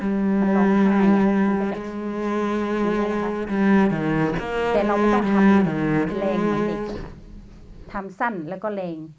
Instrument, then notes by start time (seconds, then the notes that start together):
cello
0.00 G3
1.74 G#3
3.48 G3
3.91 D#3
4.39 A#3
4.79 G#3
5.23 G3
5.64 D#3
6.08 G#3